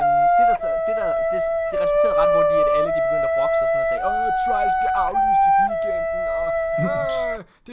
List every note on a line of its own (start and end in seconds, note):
0.00 0.57 F5
0.58 1.71 E5
1.72 2.85 D5
2.85 3.97 E5
3.97 5.10 F#5
5.13 5.68 G5
5.68 7.37 E5